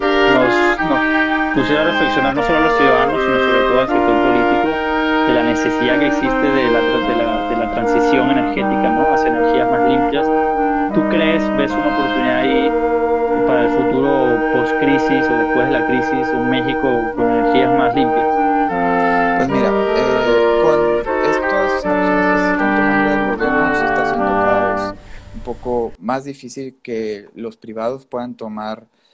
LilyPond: <<
  \new Staff \with { instrumentName = "flute" } { \time 4/4 \tempo 4 = 77 f''4 g''4 gis''8 g''8 f''4 | dis''4 f''4 g''2~ | g''4 f''2 g''4 | f''4 g''4 dis''4 f''4~ |
f''2 g''2~ | g''2 f''4 g''4 | f''4 dis''4 d''4 c''4 | d''4 ais'4 a'8 g'4. | }
  \new Staff \with { instrumentName = "oboe" } { \time 4/4 ais'8 gis'8 g'4 c''4 d''4 | c''4 ais'2. | c''2 ais'2~ | ais'2. c''4 |
ais'1~ | ais'1 | a'4 ais'2 a'8 g'8 | a'4 g'4 fis'4 d'4 | }
  \new Staff \with { instrumentName = "clarinet" } { \time 4/4 g'8 f'8 dis'2 ais'8 gis'8 | g'4 f'4 dis'2~ | dis'2 d'4 dis'4~ | dis'8 d'8 dis'8 d'8 dis'2~ |
dis'4 d'4 dis'2~ | dis'2 d'4 dis'8 d'8 | c'4 g'4 f'4 fis'8 g'8 | d'2 c'8 ais4. | }
  \new Staff \with { instrumentName = "bassoon" } { \time 4/4 d'4 dis'4 gis4 ais4 | c'4 d'4 dis'4. d'8 | c'8 ais8 gis4 ais8 gis8 g8 dis8 | ais4 dis4 g4 gis4 |
ais2 dis2~ | dis2 ais4 dis4 | f4 g8 a8 ais4 dis'4 | fis4 g4 d4 g,4 | }
>>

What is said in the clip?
nos, nos pusiera a reflexionar no solo a los ciudadanos, sino sobre todo al sector político de la necesidad que existe de la, de la, de la transición energética ¿no? hacia energías más limpias. ¿Tú crees, ves una oportunidad ahí eh, para el futuro post-crisis o después de la crisis, un México con energías más limpias? Pues mira, eh, con estas acciones que se están tomando del gobierno, se está haciendo cada vez un poco más difícil que los privados puedan tomar